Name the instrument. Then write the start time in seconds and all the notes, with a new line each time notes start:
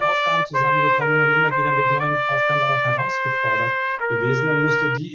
trumpet
0.00 D5
0.53 C5
1.00 A#4
1.50 C5
2.00 D5
2.98 C5
4.00 A#4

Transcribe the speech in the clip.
Aufgaben zusammengekommen und immer wieder mit neuen Aufgaben auch herausgefordert gewesen und musste die